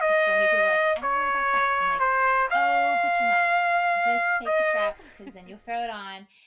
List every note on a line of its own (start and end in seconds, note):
0.00 0.98 D#5
1.02 1.99 C#5
1.99 2.48 C5
2.50 4.45 F5
4.45 4.94 D#5